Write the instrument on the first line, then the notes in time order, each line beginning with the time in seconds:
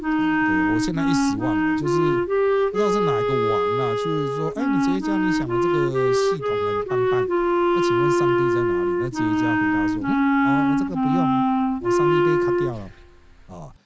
clarinet
0.00 D#4
0.92 C#4
1.36 D#4
1.81 F4
2.26 G4
2.71 G#4
4.55 C#4
4.98 D#4
5.46 F4
5.91 G4
6.38 G#4
6.85 F#4
7.27 F4
9.12 D#4
9.99 C#4
10.90 C4
11.81 F4